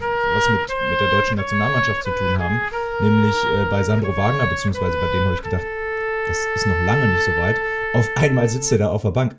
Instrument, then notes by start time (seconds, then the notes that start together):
oboe
0.00 A#4
0.68 C5
1.37 C#5
2.04 B4
2.39 G#4
2.72 A#4
4.02 C#5
4.73 B4
5.43 A4